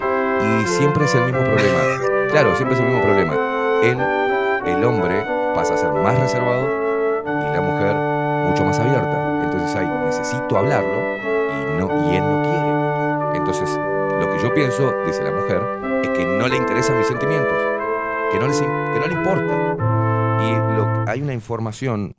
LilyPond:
<<
  \new Staff \with { instrumentName = "trumpet" } { \time 4/4 \tempo 4 = 91 c''4. d''8 e''4 d''4 | e''4 fis''4 g''4 fis''4~ | fis''4 e''2 fis''4~ | fis''1 |
e''2 fis''2 | d''1 | e''4 c''4 d''4 c''4 | b'2 a'2 | }
  \new Staff \with { instrumentName = "horn" } { \time 4/4 g'4 a'8 b'8 c''4 b'8 a'8 | g'4 a'4 g'4 a'4 | b'2 a'2~ | a'2. b'4~ |
b'4 a'2. | fis'4 b'2. | c''4 e'4 b'4 a'4~ | a'4 gis'4 e'2 | }
  \new Staff \with { instrumentName = "trombone" } { \time 4/4 e'4 f'4 g'4. f'8 | e'8 d'8 c'4 d'8 e'8 fis'8 e'8 | d'2 cis'4 d'4~ | d'1~ |
d'4 cis'4 d'2~ | d'2 g'2~ | g'4 a'4 e'2 | f'4 e'8 d'8 c'2 | }
  \new Staff \with { instrumentName = "tuba" } { \time 4/4 c'4 f4 c4 g4 | c'8 b8 a4 b8 cis'8 d'8 cis'8 | b8 a8 g4 a4 d4~ | d2 d'4 b4 |
g4 a4 d2~ | d4 g2. | c'4 b8 a8 gis4 a4 | d4 e4 a,2 | }
>>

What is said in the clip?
y siempre es el mismo problema. Claro, siempre es el mismo problema. Él, el hombre, pasa a ser más reservado y la mujer mucho más abierta. Entonces hay, necesito hablarlo y no, y él no quiere. Entonces, lo que yo pienso, dice la mujer, es que no le interesan mis sentimientos, que no, que no le importa. Y hay una información